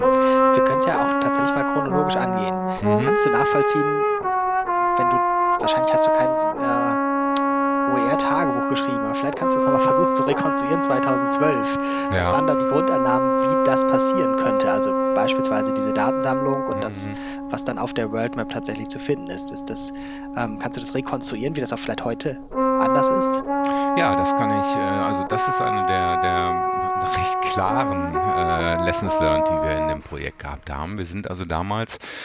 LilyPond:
\new Staff \with { instrumentName = "trombone" } { \time 4/4 \tempo 4 = 64 c'4 cis'4 fis4 gis16 gis'8.~ | gis'8 fis'8 f'4 dis'4 cis'4~ | cis'2 c'4 cis'4~ | cis'4 c'2.~ |
c'2 cis'2~ | cis'1 | c'4 cis'2 fis'4~ | fis'4. cis'8 fis'8 e'8 dis'4 | }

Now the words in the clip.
Wir können es ja auch tatsächlich mal chronologisch angehen. Mhm. Kannst du nachvollziehen, wenn du, wahrscheinlich hast du kein äh, OER-Tagebuch geschrieben, aber vielleicht kannst du es nochmal versuchen zu rekonstruieren 2012. Ja. Was waren da die Grundannahmen, wie das passieren könnte? Also beispielsweise diese Datensammlung und mhm. das, was dann auf der World Map tatsächlich zu finden ist. Ist das, ähm, kannst du das rekonstruieren, wie das auch vielleicht heute anders ist? Ja, das kann ich, äh, also das ist eine der, der recht klaren äh, Lessons learned, die wir in dem Projekt gehabt haben. Wir sind also damals